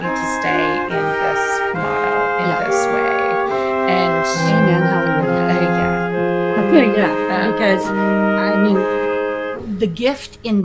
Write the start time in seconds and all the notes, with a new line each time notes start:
0.00 C4 D#4 C5 G#5
0.42 D4 F4
0.88 D#4 G4 A#4 G5
1.73 G#3 G#4 C5 F5
2.61 A#3 G4 C#5
3.49 C4 C5 E5
4.34 E3 C4 G5
4.80 A#4
5.20 F3 G#4 F5
6.10 F4 C5
6.55 G3
6.96 G#3 D#4
7.85 G3 A#4 D#5
8.69 G#3 G#4 C5